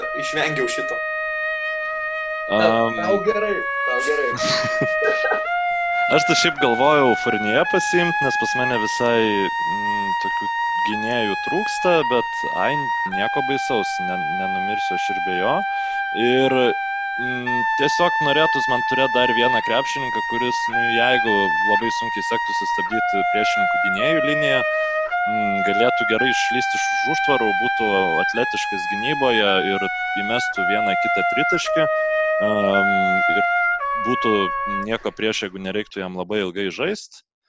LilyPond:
\new Staff \with { instrumentName = "trumpet" } { \time 4/4 \tempo 4 = 55 dis''2. cis''4 | dis''4 f''4 fis''4 gis''4 | ais''2 gis''4 ais''4 | g''1 |
a''2 ais''4 g''8 a''8 | ais''4 f''4 dis''4 f''4 | g''2 gis''4 fis''4 | f''4 dis''4 f''4 cis''4 | }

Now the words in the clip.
išvengiau šito. Um... Tau gerai, tau gerai. Aš tai šiaip galvojau Furnyje pasimti, nes pas mane visai m, mm, tokių gynėjų trūksta, bet ai, nieko baisaus, nenumirsiu aš ir be jo. Ir mm, tiesiog norėtus man turėti dar vieną krepšininką, kuris, nu, jeigu labai sunkiai sektųsi stabdyti priešininkų gynėjų liniją, mm, galėtų gerai išlysti iš užtvarų, būtų atletiškas gynyboje ir įmestų vieną kitą tritaškį. Um, ir būtų nieko prieš, jeigu nereiktų jam labai ilgai žaisti.